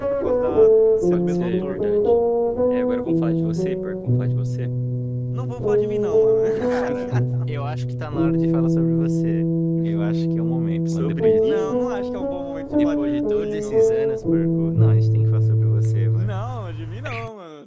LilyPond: \new Staff \with { instrumentName = "tuba" } { \time 4/4 \tempo 4 = 118 cis'8 b8 a4 f4 fis8 gis8 | ais4 b4 e4 fis4 | b,2. gis4 | a4 b4 b,2 |
e1~ | e2 a4 b4 | cis'4 d'4 gis4 a4 | e4 a,2. | }